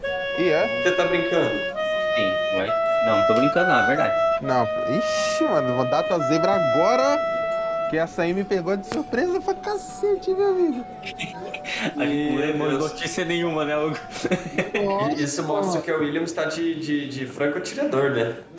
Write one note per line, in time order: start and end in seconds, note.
0.02 1.74 C#5
1.74 2.62 D#5
2.66 3.54 E5
3.54 3.95 F#5
3.95 4.39 E5
4.43 6.17 D#5
6.17 7.93 E5
7.93 14.97 F#5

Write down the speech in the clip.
E é? Você tá brincando? Sim, vai. Não, não tô brincando, não, é verdade. Não, ixi, mano, uma data zebra agora, que essa aí me pegou de surpresa pra cacete, meu amigo. A gente não lembra notícia nenhuma, né, Hugo? Isso mostra que a Williams tá de, de, de franco atirador, né?